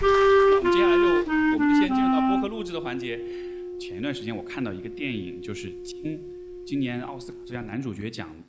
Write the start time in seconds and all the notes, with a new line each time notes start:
0.01 G4
0.62 F4
1.26 D#4
1.56 D4
1.86 C4
2.47 F4